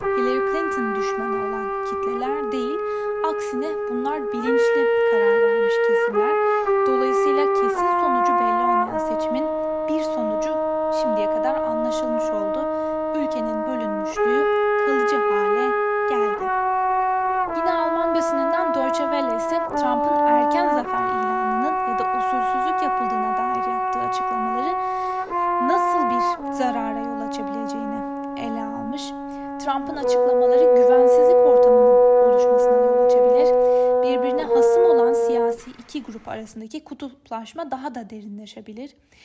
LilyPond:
\new Staff \with { instrumentName = "trombone" } { \time 4/4 \tempo 4 = 54 g'2 gis'2 | ais'4. gis'8 g'4 f'4 | dis'1~ | dis'8. gis'2 fis'4 e'16~ |
e'4.~ e'16 d'4 fis'4~ fis'16~ | fis'2~ fis'8. f'4 cis'16~ | cis'2. b4~ | b2. ais4 | }